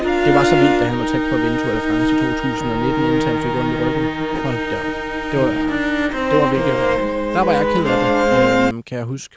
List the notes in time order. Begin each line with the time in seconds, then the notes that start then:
0.00 D4 F4 A#4
0.06 F5
0.90 D#4 G5
2.60 D#3
4.38 D#4
5.68 D4
6.12 C4 C5
6.55 A#3
7.00 G#3
7.41 B4
7.84 D4 C5 F5
8.29 C4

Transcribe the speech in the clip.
Det var så vildt, da han var tæt på at vinde Tour de France i 2019, indtil han fik ondt i ryggen. Hold da op. Det var, var, det var virkelig... uha. Der var jeg ked af det, øhm, kan jeg huske.